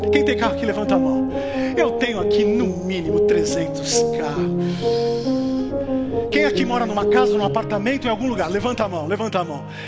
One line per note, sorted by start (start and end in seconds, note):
0.00 0.41 G#3
0.41 0.85 C#4
0.85 1.29 C4
1.32 1.53 C#4
1.53 1.74 C4
1.74 2.17 A#3
2.18 2.59 G#3
2.59 3.03 F#3
3.07 3.48 G#3
3.48 3.91 C#4
3.91 4.35 A#3
4.35 4.78 F3
4.81 5.24 A#3
5.24 5.68 C4
5.70 5.87 C#4
5.87 6.09 C4
6.12 6.30 A#3
6.30 6.52 G#3
6.54 6.98 F#3
7.00 7.42 G#3
7.42 7.86 C#3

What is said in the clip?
Quem tem carro aqui, levanta a mão. Eu tenho aqui no mínimo 300 carros. Quem aqui mora numa casa, num apartamento, em algum lugar? Levanta a mão, levanta a mão.